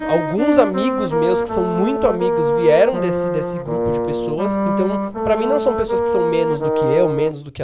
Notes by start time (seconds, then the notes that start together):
0.00 D#4
0.37 D4
0.73 C4
1.10 A#3
1.48 A3
2.18 A#3
2.91 F3
3.65 A#2
4.37 G3
5.14 A3
5.87 A#3
6.58 D#3